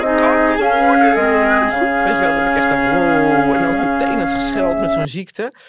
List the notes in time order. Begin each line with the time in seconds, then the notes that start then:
0.00 C4 D#4 G#4 D#5
0.58 C#4 F5
1.15 G#3 C4 D#5
1.70 C#3 C#4 F5
4.52 E5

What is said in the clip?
Een kankerhoeden. Weet je wel, dat ik echt dacht, wow. En ook meteen het gescheld met zo'n ziekte.